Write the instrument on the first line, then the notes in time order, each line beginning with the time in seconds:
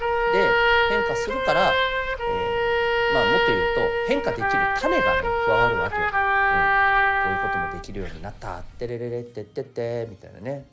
oboe
0.00 A#4
1.28 C5
2.19 A#4
4.39 G4
4.81 C5
5.23 A#4
5.91 G#4
6.12 G4